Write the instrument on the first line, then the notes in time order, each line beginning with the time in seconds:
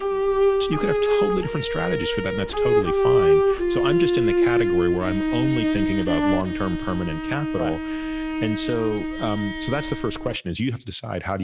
viola
0.00 G4
0.71 G#4
1.42 A#4
2.52 G#4
2.84 G4
3.58 F4
5.00 D#4
6.06 D4
6.45 D#4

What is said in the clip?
Mm-hmm. You could have totally different strategies for that, and that's totally fine. So I'm just in the category where I'm only thinking about long-term permanent capital. Right. And so, um, so that's the first question: is you have to decide how do